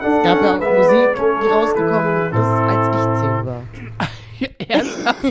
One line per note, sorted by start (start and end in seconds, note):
0.00 0.30 D4
0.00 0.59 D4
0.00 0.58 A4
0.00 0.58 F#5
0.30 0.58 C#4
0.58 1.15 G#3
0.58 1.15 B3
0.58 1.16 B4
0.58 0.88 E5
0.88 1.14 D5
1.14 1.73 A3
1.14 1.44 C#4
1.14 2.03 A4
1.14 1.72 C#5
1.48 1.77 D4
1.75 2.32 E3
1.75 2.31 E4
1.75 2.31 B4
2.03 2.31 G#4
2.31 3.47 A2
2.31 3.46 C4
2.31 3.48 E4
2.31 3.47 A4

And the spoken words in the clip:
Es gab ja auch Musik, die rausgekommen ist, als ich 10 war. Ernsthaft?